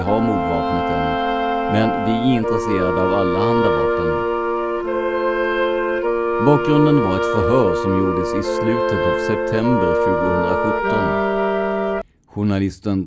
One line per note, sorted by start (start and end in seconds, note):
0.00 2.40 A3
0.00 2.40 C4
0.00 2.44 C5
0.00 2.42 F5
2.40 4.80 A#3
2.40 10.81 F4
2.40 4.83 A#4
2.40 4.82 D5
4.83 6.01 A3
4.83 6.04 C5
4.83 6.02 C5
6.01 8.41 A#3
6.01 8.42 A#4
6.01 8.44 D5
8.41 9.61 A3
8.41 9.62 C5
8.41 9.60 C5
9.60 10.21 A#3
9.60 12.02 A#4
9.60 10.80 D5
10.21 10.81 A3
10.81 12.02 G3
10.81 12.01 G4
10.81 12.02 E5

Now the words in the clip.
har mordvapnet än. Men vi är intresserade av alla handavapen. Bakgrunden var ett förhör som gjordes i slutet av september 2017. Journalisten